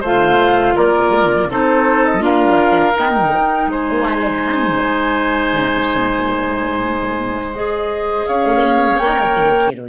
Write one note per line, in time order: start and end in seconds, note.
0.00 0.75 A3
0.00 1.49 F4
0.00 0.73 C5
0.00 0.77 F5
0.75 1.48 A#3
0.75 1.48 A#4
0.75 1.50 D5
1.48 2.20 C4
1.48 2.18 D#4
1.48 2.24 A4
1.48 2.05 C5
2.05 2.23 D#5
2.18 2.93 D4
2.18 2.91 F4
2.18 3.70 A#4
2.18 2.97 F5
2.95 7.53 D#4
2.95 3.66 D#4
2.95 3.71 G5
3.66 8.24 G#3
3.66 8.27 C5
3.66 7.54 G#5
7.54 9.01 G#4
7.54 8.26 D#5
8.26 8.99 C#4
8.26 9.70 C#5
8.26 8.98 F5
8.98 9.70 A#3
8.98 9.70 A#4
8.98 9.70 G5